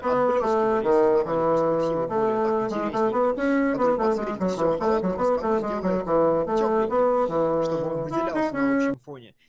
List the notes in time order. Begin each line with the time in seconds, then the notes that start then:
0.02 B3
0.41 A3
0.83 D#3
1.25 E3
2.09 A3
2.70 G#3
2.92 A3
3.11 B3
3.36 C#4
3.76 B3
3.97 A3
4.16 G#3
4.39 F#3
4.56 E3
4.79 A3
5.02 F#3
5.16 B3
5.42 A3
5.61 G#3
5.82 F#3
6.05 E3
6.46 A3
6.89 B3
7.27 E3
8.09 E4
8.34 D#4
8.52 C#4